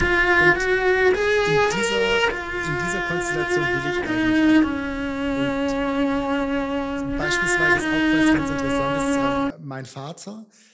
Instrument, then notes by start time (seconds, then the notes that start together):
cello
0.00 F4
0.55 F#4
1.14 G#4
1.71 A#4
2.30 F4
4.05 D#4
4.63 C#4
7.21 F4
7.79 D#4
8.37 C#4